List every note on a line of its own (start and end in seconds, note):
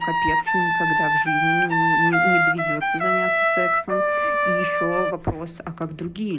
0.00 0.43 A#5
0.45 1.25 A5
1.25 1.68 G5
1.69 2.12 A5
2.12 2.54 F5
2.57 2.79 E5
2.80 3.00 G5
3.00 3.85 E5
3.89 5.17 D5